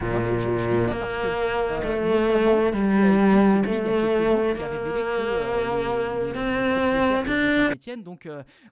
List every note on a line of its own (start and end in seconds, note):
0.01 0.91 A#2
0.91 1.82 A#3
1.83 2.72 A3
2.72 3.63 G3
3.65 4.55 A3
4.55 6.34 A#3
6.34 7.25 C4
7.27 7.72 D4